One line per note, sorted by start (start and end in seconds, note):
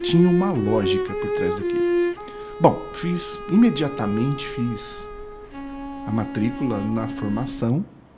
0.00 0.53 F4
0.55 1.07 F#4
1.07 1.60 G#4
1.60 2.14 F4
2.15 5.50 G#4
5.51 7.62 C#4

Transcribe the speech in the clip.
Tinha uma lógica por trás daquilo. Bom, fiz imediatamente fiz a matrícula na formação